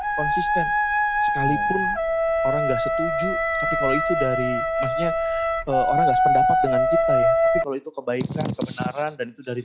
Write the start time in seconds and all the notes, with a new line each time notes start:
0.00 G#5
1.95 E5
5.70 F#5
6.65 E5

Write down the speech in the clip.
konsisten. Sekalipun hmm. orang nggak setuju tapi kalau itu dari maksudnya uh, orang nggak sependapat dengan kita ya tapi kalau itu kebaikan kebenaran dan itu dari